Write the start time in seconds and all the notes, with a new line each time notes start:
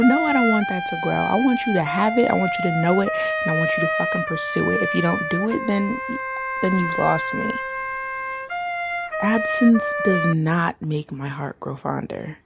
0.00 F5
0.61 G5
1.85 F5
3.05 D#5
4.26 D5
5.50 C5
8.49 F5
9.10 D#5
9.73 D5